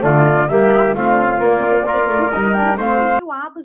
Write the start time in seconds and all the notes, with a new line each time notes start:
0.00 D3 A3 F4 D5
0.48 G3 A#3 G4 E5
0.94 A3 C4 F4 F5
1.37 A#3
1.44 D5
1.86 F4 A#4
2.07 A3
2.31 G3 D#4 D#5
2.53 D4 G5
2.77 A3 C4 C5 F5